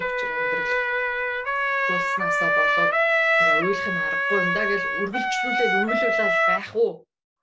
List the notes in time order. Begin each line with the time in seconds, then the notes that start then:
0.00 B4
1.45 C#5
2.19 D5
2.92 E5
3.62 C#5
5.13 F#5
5.87 E5